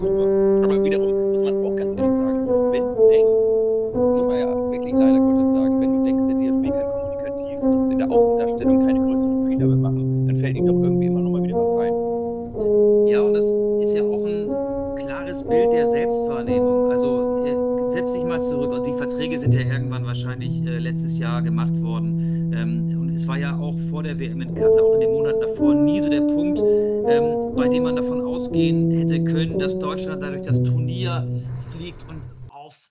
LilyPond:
\new Staff \with { instrumentName = "tuba" } { \time 4/4 \tempo 4 = 61 g2 c'8 b8 a4 | b4 c'4.~ c'16 cis'4 c'16~ | c'16 ais8 c'4 c4 f4 ais16~ | ais8. gis2 cis'4 ais16~ |
ais8. b2. b,16~ | b,8. e2.~ e16~ | e4 a4 d'4 gis8 ais8 | b4 e4 fis4 b,4 | }